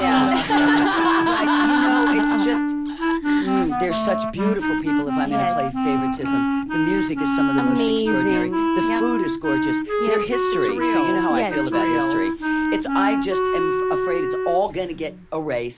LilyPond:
\new Staff \with { instrumentName = "clarinet" } { \time 4/4 \tempo 4 = 131 c'4 d'4 e'4 d'4~ | d'2~ d'8 e'8 d'8 c'8 | b8 a4 g8 dis'8 d'8 c'8 ais8~ | ais8 c'4 cis'4 dis'4 cis'8~ |
cis'4. dis'4 e'4.~ | e'8 dis'4 gis'4 fis'4 e'8~ | e'4 dis'8 e'4. dis'4 | cis'4 fis'2. | }